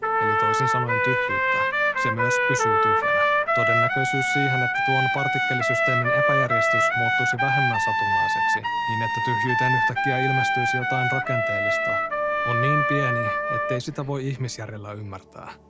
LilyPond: \new Staff \with { instrumentName = "trumpet" } { \time 4/4 \tempo 4 = 139 a'2 b'4 c''4 | d''8 c''8 b'4 a'4 d''4 | e''4 fis''2 g''4 | fis''4 e''4 d''4 e''4 |
fis''4 g''4 a''2 | ais''2 a''4 g''4~ | g''4 fis''4 e''2 | d''1 | }